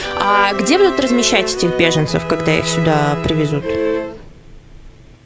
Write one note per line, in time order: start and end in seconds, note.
0.00 0.50 B3
0.00 1.05 G4
0.00 0.52 D5
0.00 0.49 G5
0.49 1.02 C4
0.49 1.55 C5
0.49 1.52 E5
1.05 1.54 A3
1.05 2.05 F#4
1.54 2.05 B3
1.54 3.62 B4
1.54 2.08 D#5
2.05 3.62 E3
2.05 3.61 G#4
2.05 3.61 E5
3.61 4.16 A3
3.61 4.13 E4
3.61 4.14 A4
3.61 4.12 C5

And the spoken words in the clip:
А где будут размещать этих беженцев, когда их сюда привезут?